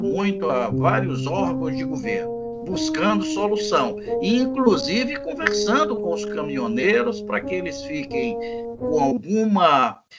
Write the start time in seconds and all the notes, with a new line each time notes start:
0.00 G3
0.70 C3
1.35 C4
2.03 A#3
2.71 D#4
3.36 G#3
4.07 A#3
4.39 C4
4.73 C#4
5.40 G#3
7.42 C#4
8.10 A#3
8.80 B3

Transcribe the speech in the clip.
muito a vários órgãos de governo buscando solução, inclusive conversando com os caminhoneiros para que eles fiquem com alguma